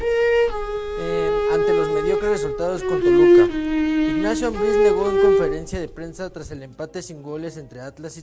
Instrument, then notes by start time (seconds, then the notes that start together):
viola
0.00 A#4
0.50 G#4
2.78 F#4
3.01 F4
3.49 D#4
4.54 G#4
5.04 G4